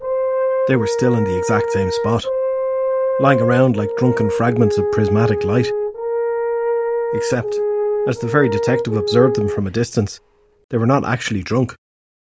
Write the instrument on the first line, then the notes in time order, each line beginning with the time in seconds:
horn
0.00 C5
0.72 A#4
2.23 C5
3.73 A#4
4.45 G#4
5.94 A#4
7.40 G#4
8.14 A#4
8.88 G#4